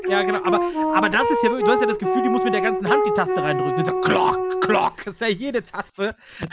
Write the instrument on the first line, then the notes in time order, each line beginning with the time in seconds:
saxophone
0.00 F#4
0.41 F4
0.71 D#4
1.16 A#4
1.55 G#4
1.98 F#4
2.82 G#4
3.22 F#4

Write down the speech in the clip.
Ja, genau. Aber, aber das ist ja wirklich, du hast ja das Gefühl, die muss mit der ganzen Hand die Taste reindrücken. Das ist ja klock, klock. Das ist ja jede Taste.